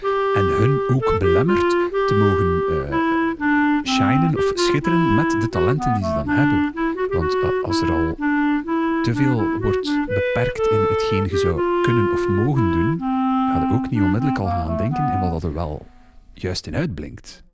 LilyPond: \new Staff \with { instrumentName = "clarinet" } { \time 4/4 \tempo 4 = 125 g'2 a'8 g'8 f'4 | g'2 e'4 d'4 | c'4 g'8 f'8 e'4. fis'8 | b8 a8 d'4 e'8 fis'16 g'16 fis'4 |
e'4 d'4 e'4 d'8 e'8 | fis'8 d'8 b'4 a'4. g'8 | f'2 e'4 c'4~ | c'4 d'8 c'8 ais8 a8 b4 | }